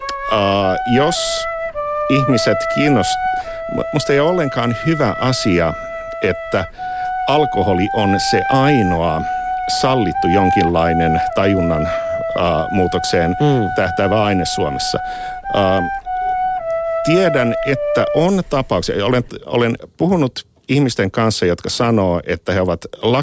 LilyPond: \new Staff \with { instrumentName = "flute" } { \time 4/4 \tempo 4 = 105 cis''4 fis''4 e''4 d''4 | e''4 fis''4 e''2~ | e''2.~ e''8. fis''16~ | fis''4.~ fis''16 g''2 fis''16~ |
fis''4.~ fis''16 g''4 fis''4 e''16~ | e''4.~ e''16 fis''2~ fis''16~ | fis''2. g''4 | fis''4 e''2 d''4 | }